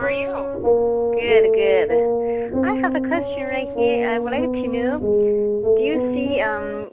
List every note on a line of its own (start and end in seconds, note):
0.00 0.58 C#4
0.63 1.25 A#3
1.27 1.88 A3
1.88 2.51 A#3
2.52 3.13 C4
3.13 3.75 C#4
3.75 4.36 A#3
4.36 4.99 B3
5.01 5.63 G#3
5.63 5.93 A3
5.93 6.24 B3
6.24 6.84 C#4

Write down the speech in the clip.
are you? Good, good. I have a question right here. I would like to know, do you see um